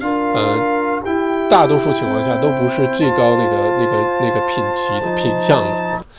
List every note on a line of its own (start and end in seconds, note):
0.00 1.00 D4
0.00 1.02 F4
0.00 1.01 A#4
0.00 1.00 F5
1.01 3.01 E4
1.01 2.04 E4
1.01 2.01 G4
1.01 3.00 G5
2.02 3.04 C4
2.02 6.02 C5
3.00 5.01 F4
3.00 6.00 A5
5.01 6.01 F3
5.01 6.02 D#4